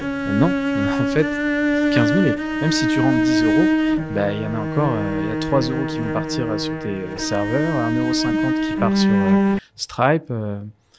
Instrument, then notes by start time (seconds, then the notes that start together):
cello
0.00 C#4
1.19 D4
2.37 D#4
3.97 D#3
7.17 D#4
8.77 G3